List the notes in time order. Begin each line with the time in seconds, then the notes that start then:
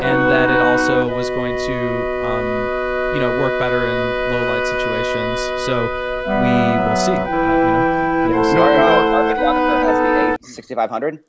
0.00 B2 D#4 F#4 B4
1.06 B3 F#4 B4 D#5
6.23 G3 B3 E5
6.76 F#3
7.24 E4 G5
7.30 E3
8.31 A3 C5 F#5
9.34 B3 D#4 B4
9.86 A4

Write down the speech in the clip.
And that it also was going to um, you know work better in low light situations. So we will see. Uh, you know, we will see. know- our, you know uh, our videographer has the A6500.